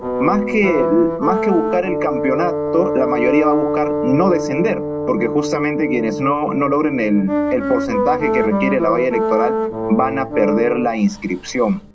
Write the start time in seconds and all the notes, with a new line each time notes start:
0.00 B2
0.61 E3
1.20 A3
1.81 D3
7.25 D4
7.57 C#4
7.89 B3
8.18 A3
8.49 G3
8.76 E3
9.09 A3
9.69 A2
10.29 D3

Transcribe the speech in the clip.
más que, más que buscar el campeonato, la mayoría va a buscar no descender, porque justamente quienes no, no logren el, el porcentaje que requiere la valla electoral van a perder la inscripción.